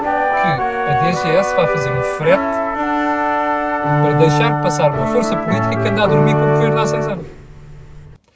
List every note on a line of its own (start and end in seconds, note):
0.00 0.59 B3
0.00 0.27 D4
0.00 0.58 D5
0.00 0.55 G5
0.32 0.57 E4
0.55 1.13 A#3
0.55 1.65 F#4
0.55 1.12 C#5
0.55 1.10 F#5
1.11 2.23 B3
1.11 2.21 B4
1.11 2.20 D5
1.65 2.20 G4
2.21 2.74 C#4
2.21 2.75 E4
2.21 5.21 A4
2.21 2.76 E5
2.74 3.83 D4
2.74 5.48 D4
2.74 4.91 F#5
3.84 4.93 D3
4.91 5.49 A3
4.91 6.00 E5
5.23 5.47 E4
5.47 6.04 A2
5.47 6.04 C#4
5.47 5.74 A4
5.75 6.03 G4
6.03 7.16 D3
6.03 7.16 A3
6.03 7.15 F#4
6.03 7.12 D5